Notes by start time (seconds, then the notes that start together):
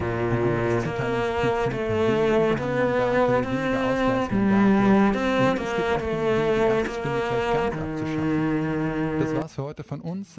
0.00 A#2
0.85 A#3
1.71 A3
2.58 B3
3.43 C4
4.30 G3
5.14 C4
5.56 A#3
5.99 A3
6.86 A#3
7.72 D#3